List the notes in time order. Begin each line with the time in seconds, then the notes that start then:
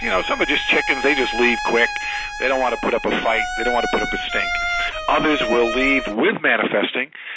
0.00 G#5
3.07 F#5
4.28 F5
4.91 D#5